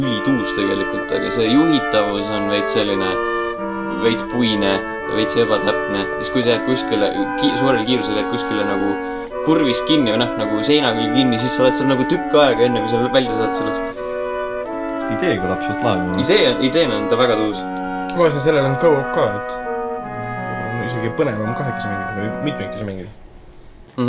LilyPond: <<
  \new Staff \with { instrumentName = "flute" } { \time 4/4 \tempo 4 = 84 d''4. e''8 f''4 e''4 | d''2 cis''4 d''4~ | d''4 e''8 fis''8 g''4 fis''4~ | fis''4 d''4 e''4 fis''4 |
a''4 fis''8 g''4 fis''8 e''8 d''8~ | d''8 e''4 fis''4 e''4.~ | e''8 fis''4 dis''2~ dis''8~ | dis''4 cis''2 dis''4 | }
  \new Staff \with { instrumentName = "oboe" } { \time 4/4 a'2 d''4 cis''4 | d''4 ais'4 a'2~ | a'2 b'4 cis''4~ | cis''4 b'4. a'4.~ |
a'4. b'4 cis''4 b'8~ | b'8 a'8 g'8 fis'4 b'4 cis''8~ | cis''8 ais'4 fis'2~ fis'8 | gis'2 fis'2 | }
  \new Staff \with { instrumentName = "clarinet" } { \time 4/4 f'4. g'8 a'4. g'8 | f'4 e'2 fis'4~ | fis'4 e'4 d'4 cis'4~ | cis'4 fis'4 e'4 d'4~ |
d'2~ d'8 cis'4 fis'8~ | fis'8 e'4 d'2 cis'8 | b8 cis'4 b2~ b8~ | b2 ais4 fis4 | }
  \new Staff \with { instrumentName = "bassoon" } { \time 4/4 d'2. a4 | ais4 g4 a4 d4~ | d4 cis'4 b4 ais4~ | ais4 b4 cis'4 d'4~ |
d'4 cis'8 b4 ais4 b8~ | b8 cis'4 d'4 gis4 ais8~ | ais8 fis4 b2 ais8 | gis8 fis8 e4 fis4 b,4 | }
>>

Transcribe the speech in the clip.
ülituus tegelikult, aga see juhitavus on veits selline, veits puine, veits ebatäpne. siis, kui sa jääd kuskile ki,, suurel kiirusel jääd kuskile nagu kurvis kinni või noh, nagu seina külge kinni, siis sa oled seal nagu tükk aega, enne kui sa välja saad sellest. idee kõlab suht lahe minu meelest. idee, ideena on ta väga tuus. vaatasin, sellel on go-up ka, et võib-olla on isegi põnevam kahekesi mängida või mitmekesi mängida. mm.